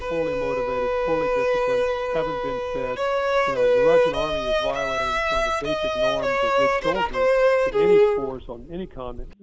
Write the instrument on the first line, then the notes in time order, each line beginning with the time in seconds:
violin
0.00 B4
2.96 C#5
3.56 B4
4.13 D#5
4.74 E5
5.64 D#5
6.22 C#5
6.82 C5
6.94 A#4
7.13 C5
7.71 G#4